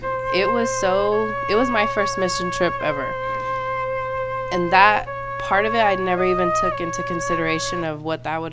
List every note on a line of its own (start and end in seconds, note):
0.02 1.11 C5
1.11 2.78 C#5
2.78 5.03 C5
5.05 6.17 C#5
6.17 6.71 D#5
6.71 7.84 C#5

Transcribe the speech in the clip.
it was so it was my first mission trip ever. And that part of it i never even took into consideration of what that would